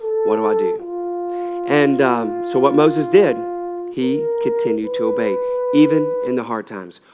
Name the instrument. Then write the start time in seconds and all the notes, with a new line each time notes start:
horn
0.00 A4
0.79 F4
4.00 A#4
4.83 B4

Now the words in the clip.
what do I do? And um, so what Moses did, he continued to obey even in the hard times.